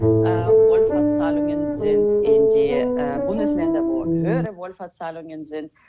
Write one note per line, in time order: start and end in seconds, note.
0.00 0.45 A2
0.45 0.89 A3
0.89 1.78 D4
1.79 2.24 G#3
2.24 2.68 A3
2.68 3.13 B3
3.14 3.36 C#4
3.36 3.58 D4
3.58 4.03 E4
4.03 4.46 E3